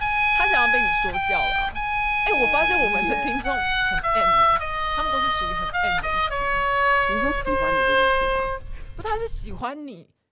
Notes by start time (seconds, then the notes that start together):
0.00 G#5
1.13 G5
1.74 G#5
3.44 F#5
4.02 E5
4.59 D#5
5.73 F5
6.02 D#5
6.30 C#5
7.44 C5